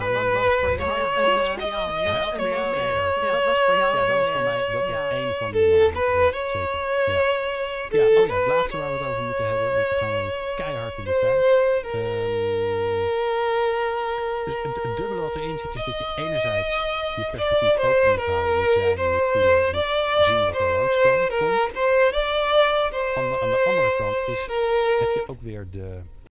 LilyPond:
\new Staff \with { instrumentName = "violin" } { \time 4/4 \tempo 4 = 76 b'4 cis''4 dis''4 cis''4~ | cis''2. a'8 b'8 | cis''2 a'8 b'8 cis''4~ | cis''2 c''4 ais'4~ |
ais'1 | dis''2 d''8 c''8 ais'4 | c''4 d''4 c''4 ais'8 c''8 | d''4 c''2 ais'4 | }